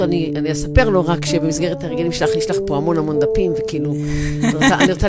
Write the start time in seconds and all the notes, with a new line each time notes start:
0.00 D3
1.26 D4
1.58 C#4
1.88 B3
2.20 A3
2.47 G3
3.12 A3
3.72 D3